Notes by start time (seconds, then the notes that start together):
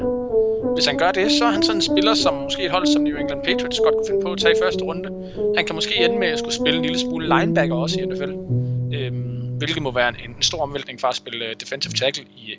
0.00 B3
0.29 A3
0.62 B3
0.92 C#4
1.22 D4
1.54 E4
1.87 D4
2.21 C#4
2.80 D4
3.16 C#4
3.47 B3
3.76 A3
4.07 G3
4.41 A3
4.71 F#3
5.36 G#3
5.96 A#3
6.58 B3
7.26 E3
7.89 F#3
8.48 B2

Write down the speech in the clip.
Øhm, Hvis han gør det, så er han sådan en spiller, som måske et hold som New England Patriots godt kunne finde på at tage i første runde. Han kan måske ende med at skulle spille en lille smule linebacker også i NFL. Øhm, hvilket må være en, en stor omvæltning for at spille øh, defensive tackle i,